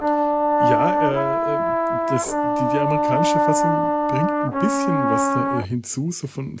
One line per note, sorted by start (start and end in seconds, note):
0.00 1.13 D4
1.13 2.26 E4
2.27 4.51 D4
4.51 5.64 C#4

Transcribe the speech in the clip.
Ja, äh, das, die, die amerikanische Fassung bringt ein bisschen was äh, hinzu, so von,